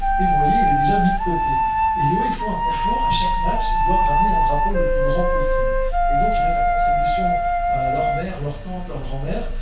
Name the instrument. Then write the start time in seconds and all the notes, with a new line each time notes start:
flute
0.00 G5
1.18 A5
2.37 A#5
3.55 A5
4.73 C5
5.90 F5